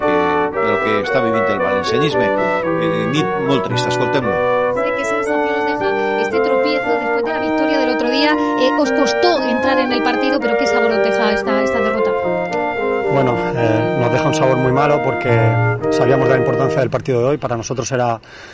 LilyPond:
<<
  \new Staff \with { instrumentName = "trumpet" } { \time 4/4 \tempo 4 = 114 d''4 e''4 fis''8 e''8 d''8 cis''8 | d''8 e''8 cis''2 b'4 | d''4 e''4 fis''4 g''4 | f''4.~ f''16 g''4. gis''8 ais''16~ |
ais''8. g''4 gis''4 g''4 f''16~ | f''8. g''4 e''4 f''4~ f''16~ | f''4.~ f''16 g''2~ g''16 | f''2 dis''2 | }
  \new Staff \with { instrumentName = "horn" } { \time 4/4 a'4 ais'8 b'8 cis''4 b'8 fis'8 | b'2 ais'4 fis'4 | b'4. a'4. ais'4 | c''4 ais'2.~ |
ais'8. d''4 c''4 ais'8 c''8 d''16~ | d''4.~ d''16 c''2 ais'16~ | ais'1~ | ais'8 f'8 ais'8 gis'8 g'2 | }
  \new Staff \with { instrumentName = "trombone" } { \time 4/4 fis'4 g'4 fis'2 | d'4 g'4 fis'8 e'8 d'4 | fis'4 e'4 d'2 | c'4 d'8. dis'2 f'16~ |
f'8. ais'4 dis'8 f'8 g'8 gis'8 ais'16~ | ais'4.~ ais'16 g'4 f'8 dis'8 d'16~ | d'16 c'8 d'4 dis'2~ dis'16~ | dis'4 d'4 ais2 | }
  \new Staff \with { instrumentName = "tuba" } { \time 4/4 d'4 cis'8 b8 ais4 b8 a8 | g8 fis8 e4 fis4 b,4 | b4 cis'4 d'4 g4 | a4 ais4 dis'4.~ dis'16 d'16~ |
d'8. c'8 ais8 c'8 d'8 dis'4 ais16~ | ais16 gis8 g4 c'8 ais8 a8 f8 ais16~ | ais16 gis8 g8 f8 dis8 f8 dis4~ dis16 | ais4 ais,4 dis2 | }
>>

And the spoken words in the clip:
que, de lo que està vivint el valencianisme. Eh, nit molt trista, qué sensación os deja este tropiezo después de la victoria del otro día. Eh, os costó entrar en el partido, pero ¿qué sabor os deja esta, esta derrota? Bueno, eh, nos deja un sabor muy malo porque sabíamos de la importancia del partido de hoy. Para nosotros era,